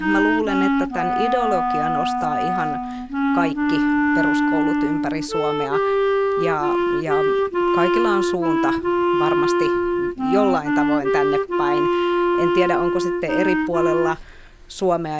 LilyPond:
\new Staff \with { instrumentName = "clarinet" } { \time 4/4 \tempo 4 = 136 dis'4 cis'4 b2~ | b2. cis'4 | d'1 | a'4 g'2 f'4 |
g'4 f'2 e'4 | f'2. c'4 | d'4 g'4 f'2~ | f'2 dis'4 f'4 | }